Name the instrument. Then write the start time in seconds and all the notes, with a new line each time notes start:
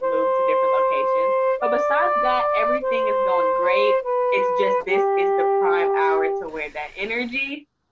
saxophone
0.00 C5
1.58 D5
2.81 C5
4.02 B4
4.85 G4